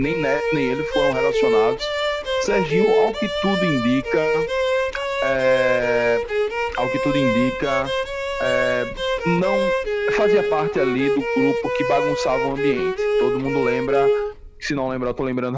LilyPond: \new Staff \with { instrumentName = "violin" } { \time 4/4 \tempo 4 = 134 ais'2 c''8 ais'8 a'4 | d''4 c''8 ais'8 a'4 d''4~ | d''4 ais'4 c''4 cis''4 | c''4 ais'4 gis'8 ais'8 c''4~ |
c''4 cis''8 c''8 cis''2 | c''8 ais'8 c''4 gis'2 | fis'8 gis'8 ais'4 b'4. ais'8 | gis'8 fis'8 gis'4 ais'4 gis'4 | }